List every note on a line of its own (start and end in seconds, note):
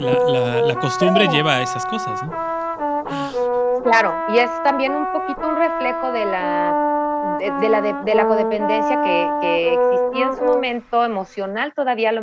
0.00 0.49 B3
0.49 0.74 A#3
0.74 2.28 F#4
2.31 2.78 E4
2.78 3.04 D4
3.08 3.31 C#4
3.31 3.83 B3
3.84 4.86 E4
4.86 5.37 F#4
5.39 6.40 E4
6.40 7.42 D4
7.43 8.07 C#4
8.07 8.58 A3
8.58 9.61 D4
9.61 10.11 B3
10.11 10.37 C4
10.38 10.63 B3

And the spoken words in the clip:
La, costumbre lleva a esas cosas, ¿no? Claro, y es también un poquito un reflejo de la, de, la, de, la codependencia que, que existía en su momento, emocional todavía a lo